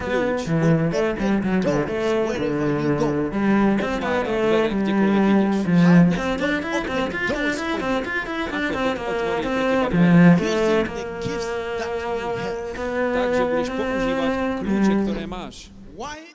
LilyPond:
\new Staff \with { instrumentName = "cello" } { \time 4/4 \tempo 4 = 127 b4 e4 a8 g8 fis8 d8 | a4 d2 g4 | c'8 b8 a4 g2 | f4 c'8 d'8 e'8 c'8 f'8 d'8 |
e'8 c'8 f'8 e'8 d'8 c'8 ais4 | c'4 f4 a4 ais4~ | ais2. b4~ | b4 c'2 g4 | }